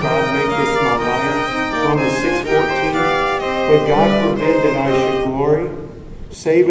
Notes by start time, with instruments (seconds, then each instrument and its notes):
0.00 double bass D#3, saxophone A#4, viola D#5, violin G5
0.48 double bass A#3, violin F5
0.74 viola D5
0.98 double bass D#4, viola D#5, violin G5
1.24 double bass D4
1.46 double bass C4, saxophone D#4
1.71 double bass A#3, viola D5
1.94 double bass C4, viola C5, violin G#5
2.20 double bass D4, saxophone F4
2.43 double bass D#4, saxophone G4, viola A#4, violin G5
2.68 viola C5
2.92 double bass B3, viola D5, violin F5
3.38 double bass C4, viola C5, violin D#5
3.86 viola B4, violin D5
3.92 double bass G3
4.14 saxophone F4
4.36 double bass G#3, saxophone D#4, viola C5, violin C5
4.84 double bass C4, saxophone G4, violin D#5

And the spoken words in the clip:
God, make this my life. Romans 6:14, But God forbid that I should glory, save